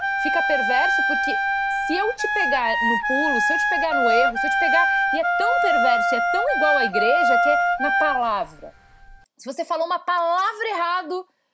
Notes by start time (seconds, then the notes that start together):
0.00 G5
2.17 G#5
2.62 A#5
3.02 G#5
3.88 F5
4.33 G5
5.21 F5
6.47 G5
6.91 F5
7.77 G5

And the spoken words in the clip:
Fica perverso porque se eu te pegar no pulo, se eu te pegar no erro, se eu te pegar. E é tão perverso e é tão igual à igreja que é na palavra. Se você falou uma palavra errado,